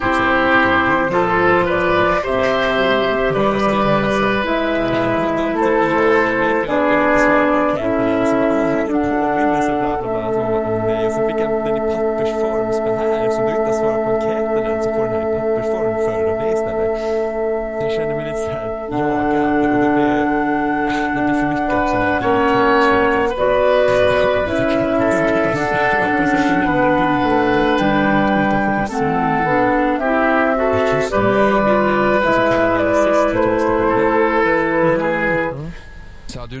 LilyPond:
<<
  \new Staff \with { instrumentName = "flute" } { \time 4/4 \tempo 4 = 54 c''4. d''8 e''4 d''4 | e''4 c''4 d''4 e''4 | fis''4 e''2.~ | e''1~ |
e''4 fis''2.~ | fis''4 d''4 e''4 fis''4~ | fis''4 g''4 fis''4 e''4 | d''4 e''8 d''8 c''4 b'4 | }
  \new Staff \with { instrumentName = "oboe" } { \time 4/4 g'4 a'8 b'8 c''4 b'4~ | b'4 a'4 gis'4 a'4~ | a'1~ | a'1~ |
a'2.~ a'8 b'8 | cis''4 b'4. a'4. | b'2 a'4 g'8 a'8 | b'2~ b'8 a'4 gis'8 | }
  \new Staff \with { instrumentName = "clarinet" } { \time 4/4 e'4 f'4 g'2 | e'2 d'4 e'4 | d'4 cis'2.~ | cis'1~ |
cis'4 d'2. | cis'4 fis'4 e'4 d'4~ | d'2 c'8 d'8 e'8 fis'8 | g'8 f'8 e'2. | }
  \new Staff \with { instrumentName = "bassoon" } { \time 4/4 c'4 f4 c4 g4 | gis4 a4 b4 cis'4 | d'4 a2.~ | a1~ |
a4 d2 d'4 | ais4 b4 cis'4 d'8 cis'8 | b8 a8 g4 a8 b8 c'4 | g4 gis4 a4 e4 | }
>>